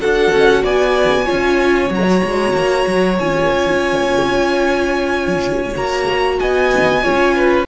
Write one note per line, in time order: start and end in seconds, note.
0.00 0.31 D4
0.00 1.25 F#4
0.00 0.62 A4
0.00 0.64 F#5
0.31 0.63 C#4
0.62 1.27 B3
0.62 1.25 D5
0.62 1.92 G#5
1.25 1.90 C#4
1.25 1.89 F4
1.25 6.35 C#5
1.89 2.22 F#3
1.89 3.17 F#4
1.89 3.18 A#5
2.23 2.53 G#3
2.53 2.85 A#3
2.87 3.18 F#3
3.18 5.73 C#4
3.18 5.73 F4
3.18 5.74 G#5
5.73 6.39 A#3
5.73 7.01 F#4
5.73 6.39 A#5
6.39 7.03 B3
6.39 7.03 D#5
6.39 7.65 G#5
7.02 7.65 C#4
7.02 7.65 F4
7.02 7.35 C#5
7.35 7.65 B4